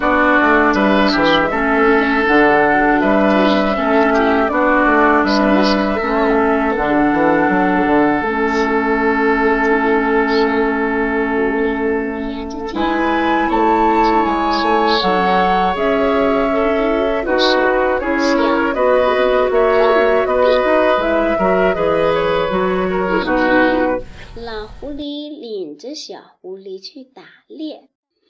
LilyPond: <<
  \new Staff \with { instrumentName = "flute" } { \time 4/4 \tempo 4 = 80 d''4 e''2 fis''4 | e''2 d''4 e''4~ | e''4 fis''2 e''4~ | e''1~ |
e''4 gis''4 a''4 gis''4 | fis''4 e''2 b'4 | cis''4 dis''4 e''4 dis''4 | e''4 dis''8 cis''4. b'4 | }
  \new Staff \with { instrumentName = "oboe" } { \time 4/4 fis'4 b'8 g'8 a'2 | b'4 a'8 g'8 fis'4 b'4 | a'1~ | a'1~ |
a'4 b'4 cis''2~ | cis''2. fis'4 | gis'8 ais'8 b'4 cis''4 b'4~ | b'8 ais'8 b'4. ais'8 fis'4 | }
  \new Staff \with { instrumentName = "clarinet" } { \time 4/4 d'2 cis'4 d'4~ | d'4 cis'4 d'2 | cis'4 d'2 cis'4~ | cis'1~ |
cis'4 e'2. | a'4 gis'4 a'4 fis'4 | e'4 fis'2. | e'8 fis'8 gis'4 fis'8. e'16 dis'4 | }
  \new Staff \with { instrumentName = "bassoon" } { \time 4/4 b8 a8 g8 e8 a4 d4 | g4 a4 b8 a8 g4 | a4 d8 e8 fis8 d8 a4~ | a1~ |
a4 gis4 a4 gis8 a8 | fis4 cis'2 dis'4 | cis'4 b4 ais4 b8 dis'8 | gis8 fis8 e4 fis4 b,4 | }
>>